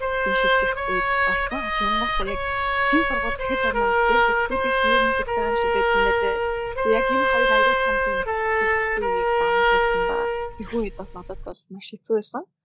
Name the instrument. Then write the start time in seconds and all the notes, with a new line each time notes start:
oboe
0.00 C5
0.75 C#5
1.50 D#5
2.25 C#5
3.38 C5
3.73 A#4
4.50 C5
5.26 A#4
6.75 C5
8.25 A4
9.01 A#4